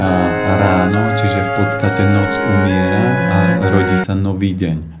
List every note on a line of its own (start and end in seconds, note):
0.00 0.91 C4
0.00 0.90 D#4
0.00 1.82 G#4
0.00 0.90 F#5
0.91 1.79 C#4
0.91 4.04 C#4
0.91 1.81 F5
1.79 2.24 A#3
1.79 2.70 A#4
1.79 2.67 F#5
2.25 2.70 G#3
2.67 3.16 F#3
2.67 3.59 B4
2.67 3.57 G#5
3.17 3.61 F3
3.61 4.04 F#3
3.61 4.04 A#4
3.61 4.04 F#5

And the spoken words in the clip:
ráno, čiže v podstate noc umiera a rodí sa nový deň.